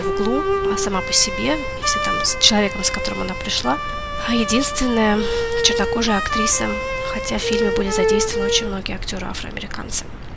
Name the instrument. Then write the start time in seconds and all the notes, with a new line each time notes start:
viola
0.00 G4
0.91 C5
1.82 D5
2.27 C5
3.63 D5
5.15 A#4
6.07 D#5
6.29 D5
6.51 C5
7.41 A#4
7.86 A4
8.31 A#4